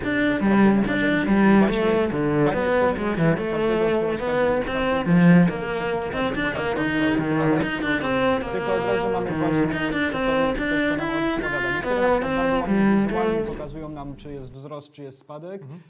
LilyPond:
\new Staff \with { instrumentName = "cello" } { \time 4/4 \tempo 4 = 142 d'4 g4 d'4 g4 | a4 d4 b4 gis8 e8 | a2 b4 c'4 | f4 ais4. c'8 d'8 ais8 |
dis'4 dis4 dis'8 d'8 c'4 | ais2 dis4 dis'8 d'8 | c'4 d'4 e'4 f'4 | b4 c'4 g4 a4 | }